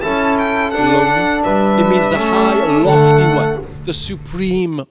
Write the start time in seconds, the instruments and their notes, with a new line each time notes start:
0.00 double bass C#4, trombone E4, flute A4, violin A5
0.38 violin G5
0.70 double bass D4, trombone D4, violin F#5
1.43 double bass G3, flute B4, violin E5
2.14 double bass A3, trombone C#4, flute A4
2.85 double bass D3, trombone A3, violin F#5